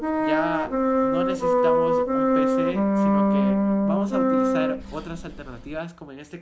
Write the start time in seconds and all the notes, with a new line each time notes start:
0.00 D#4
0.69 C4
1.39 B3
2.05 C4
2.73 G3
4.08 C4